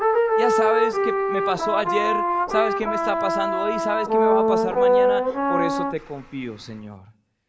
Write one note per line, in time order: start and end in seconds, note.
0.00 0.14 A4
0.14 0.29 A#4
0.29 0.91 A4
0.92 1.55 G4
1.58 1.85 E4
1.85 2.47 F4
2.50 2.81 G4
2.84 4.07 E4
4.07 4.70 A3
4.73 5.32 B3
5.32 5.95 C#4